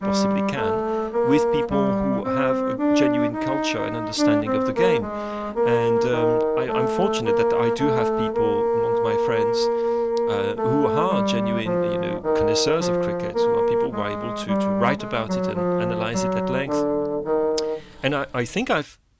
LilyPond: \new Staff \with { instrumentName = "bassoon" } { \time 4/4 \tempo 4 = 108 g4 a4 ais4 g4 | c'4 d'4 dis'4. d'8 | c'8 ais8 gis4 ais4 dis4 | a4 ais4 a4 ais4~ |
ais2. a4 | g4 f4 dis4 f4 | ais4 gis4 g4 gis8 fis8 | f4 fis4 d4 dis4 | }